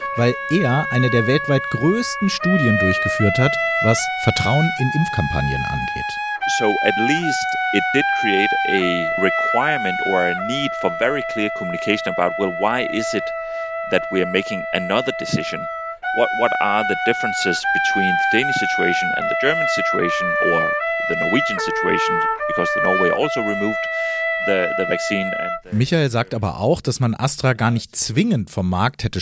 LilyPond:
\new Staff \with { instrumentName = "trumpet" } { \time 4/4 \tempo 4 = 75 cis''2. dis''4 | e''4 fis''4 gis''2 | g''4 fis''4 g''4 e''4 | fis''4 e''2.~ |
e''1 | fis''2 g''4 fis''4 | e''4 d''4 e''4 a'4 | d''4 e''2. | }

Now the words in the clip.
weil er eine der weltweit größten Studien durchgeführt hat, was Vertrauen in Impfkampagnen angeht. So at least it did create a requirement or a need for very clear communication about well, why is it that we are making another decision? What what are the differences between the Danish situation and the German situation, or the Norwegian situation, because the Norway also removed the, the vaccine. And the Michael sagt aber auch, dass man Astra gar nicht zwingend vom Markt hätte